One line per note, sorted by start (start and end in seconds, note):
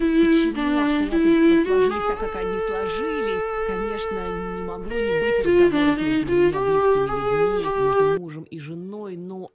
0.00 0.54 E4
0.55 1.09 D4
1.11 1.65 E4
1.65 1.90 F#4
1.90 2.17 G#4
2.17 4.89 A4
4.90 5.44 A#4
5.44 5.71 F4
5.71 5.96 D4
5.96 6.24 D#4
6.28 6.53 F4
6.53 7.07 G4
7.07 7.62 G#4
7.63 8.17 G4